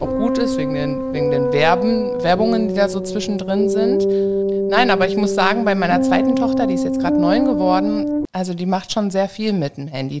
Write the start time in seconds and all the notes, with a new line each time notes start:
0.02 C4
1.15 B3
2.35 F#3
3.53 G3
5.89 C4
7.04 D4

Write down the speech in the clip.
auch gut ist, wegen den, wegen den Werben, Werbungen, die da so zwischendrin sind. Nein, aber ich muss sagen, bei meiner zweiten Tochter, die ist jetzt gerade neun geworden, also die macht schon sehr viel mit dem Handy.